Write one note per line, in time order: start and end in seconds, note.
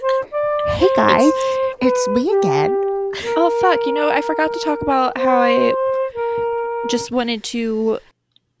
0.00 0.24 C5
0.31 0.78 D5
0.78 1.76 C5
1.78 2.25 B4
2.25 3.22 G4
3.22 5.16 A#4
5.16 6.13 C5
6.13 7.10 A#4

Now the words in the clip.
Hey guys, it's me again. Oh fuck! You know, I forgot to talk about how I just wanted to